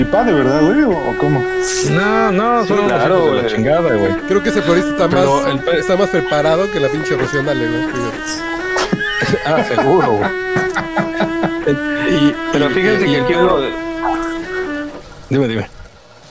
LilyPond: \new Staff \with { instrumentName = "cello" } { \time 4/4 \tempo 4 = 129 d'2 fis'2 | g'4 fis'2. | e'4 d'2 cis'4 | fis'2 gis'4 fis'8 f'8 |
dis'4 cis'8 dis'8 e'8 fis'8 gis'4~ | gis'2 fis'4 e'4~ | e'4 d'4. e'8 fis'4 | b4 e'2 fis'8 d'8 | }